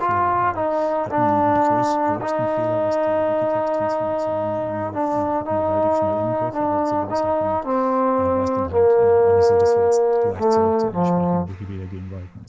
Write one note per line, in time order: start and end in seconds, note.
0.00 0.55 F4
0.55 1.09 D#4
1.10 2.19 D4
2.20 4.93 D#4
4.93 5.44 D4
5.44 6.52 D#4
6.52 7.07 D4
7.10 7.64 D#4
7.64 8.70 C4
8.70 10.34 A#3
10.39 10.92 A3
10.92 11.46 F3